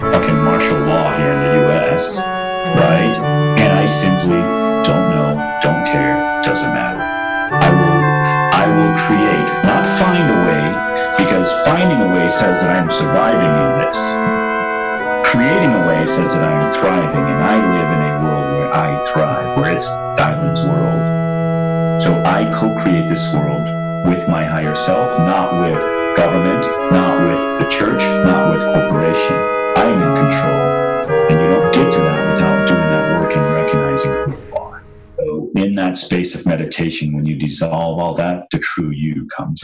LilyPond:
<<
  \new Staff \with { instrumentName = "clarinet" } { \time 4/4 \tempo 4 = 56 a'4 b'4 cis''4 d''4 | e''4 fis''4. g''8 a''4 | g''2 fis''8 e''8 fis''4 | e''4 fis''2 e''4~ |
e''4 dis''4. e''4.~ | e''2. dis''4 | b'4 cis''4 dis''4 b'4 | e''4 cis''2 b'4 | }
  \new Staff \with { instrumentName = "trumpet" } { \time 4/4 e'2 a'2~ | a'2. d''8 c''8 | b'2.~ b'8 a'8 | g'4 c''4 b'4 g'4 |
c''4 b'2.~ | b'1 | gis'2 ais'4 gis'4~ | gis'4 g'8 gis'8 ais'4 gis'4 | }
  \new Staff \with { instrumentName = "trombone" } { \time 4/4 cis'4 b4 fis'2 | cis'4 d'4. e'8 fis'4~ | fis'4 e'2 dis'4 | e'2 dis'4 e'4 |
fis'2. gis'4~ | gis'2. fis'4 | e'2 dis'2 | cis'8 b8 ais4 dis'2 | }
  \new Staff \with { instrumentName = "double bass" } { \time 4/4 a4 gis4 fis8 e8 d4 | a4 d'2 d4 | e8 fis8 g8 a8 b2 | c'8 b8 a4 b8 c'4. |
a4 b4 b,4 e4~ | e2. b4 | e'4 cis'4 g4 gis4 | cis4 dis8 f8 g4 gis4 | }
>>